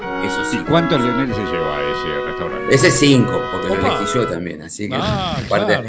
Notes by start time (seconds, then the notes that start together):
0.00 F#3 C#4 A#4 F#5
0.34 D#4
0.64 C#4 E4 G#4 E5
0.94 A#4
1.25 B3 F#4 B4 D#5
2.49 A#3 C#5
3.10 B3 B4 D#5
3.70 A#3 G#4 E5
4.03 G#3